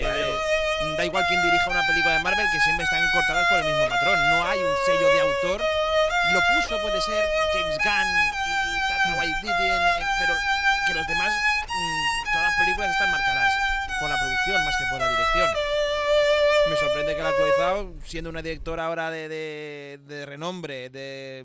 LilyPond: \new Staff \with { instrumentName = "violin" } { \time 4/4 \tempo 4 = 108 dis''2 f''4 g''4 | gis''4 fis''4 f''8 dis''8 f''4 | cis''2 dis''4 f''4 | dis''2 gis''4 g''4~ |
g''4 f''4 g''2 | gis''4 ais''4 gis''4 g''4~ | g''4 fis''2 e''4 | d''2. cis''4 | }